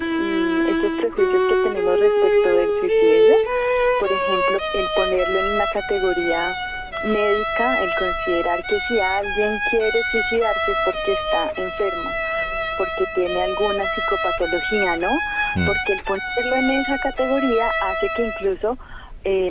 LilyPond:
\new Staff \with { instrumentName = "violin" } { \time 4/4 \tempo 4 = 104 e'2 fis'4 gis'4~ | gis'4 a'4 b'4 cis''4 | dis''4 e''4 fis''2 | e''2. fis''4 |
gis''4 fis''4 e''4 dis''4 | e''2. dis''4 | e''4 fis''4 gis''4 fis''8 gis''16 a''16 | fis''4.~ fis''16 e''2~ e''16 | }